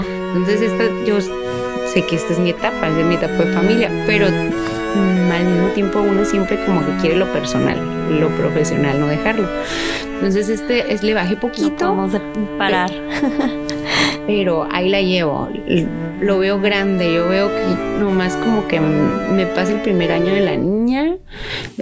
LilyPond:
<<
  \new Staff \with { instrumentName = "violin" } { \time 4/4 \tempo 4 = 93 cis''2 dis''2 | e''4 fis''4 gis''4 fis''4~ | fis''4 e''2 dis''4 | e''1 |
fis''1~ | fis''1~ | fis''2 e''2 | fis''4 e''2 d''4 | }
  \new Staff \with { instrumentName = "violin" } { \time 4/4 ais'2 b'2~ | b'4 a'4 gis'4 cis''4 | b'8 a'8 gis'4 fis'2 | gis'2 a'2~ |
a'1~ | a'1~ | a'2~ a'8 e'8 a'8 g'8 | fis'4 b'4 a'2 | }
  \new Staff \with { instrumentName = "viola" } { \time 4/4 fis'1 | b8 cis'8 dis'4 e'2 | dis'4 e'4 cis'4 b4~ | b2 cis'8 d'8 e'8 cis'8 |
d'1~ | d'1~ | d'2. cis'4 | d'2 cis'4 fis'4 | }
  \new Staff \with { instrumentName = "cello" } { \time 4/4 fis2 b4 a4 | gis4 fis4 e4 a4 | b4 cis'4 a8 fis8 b8 b,8 | e2 a8 b8 cis'8 a8 |
d'2 d2~ | d1~ | d8 e8 fis8 g8 a4 a,4 | d4 g4 a4 d4 | }
>>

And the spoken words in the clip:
Entonces, esta, yo sé que esta es mi etapa, es mi etapa de familia, pero mm, al mismo tiempo uno siempre como que quiere lo personal, lo profesional, no dejarlo. Entonces, este es le bajé poquito. No podemos parar. Pero ahí la llevo. Lo veo grande. Yo veo que nomás como que me pasa el primer año de la niña.